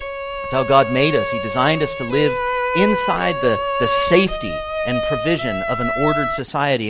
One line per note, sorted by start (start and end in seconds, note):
0.00 2.09 C#5
2.09 3.17 B4
3.19 4.26 C#5
4.28 5.35 D#5
5.38 6.40 E5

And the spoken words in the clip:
That's how God made us. He designed us to live inside the, the safety and provision of an ordered society.